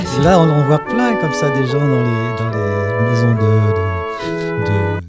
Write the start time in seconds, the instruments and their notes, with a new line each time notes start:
0.00 tuba F#3, trombone C#4, horn A4, trumpet A4
0.83 tuba B3, trombone D4, horn F#4, trumpet D5
1.25 horn G#4
1.66 tuba A3, trombone E4, horn A4, trumpet C#5
2.50 tuba G#3, horn B4, trumpet D5
3.35 tuba A3, horn A4, trumpet C#5
4.16 tuba E3, horn G#4, trumpet B4
4.59 trombone D4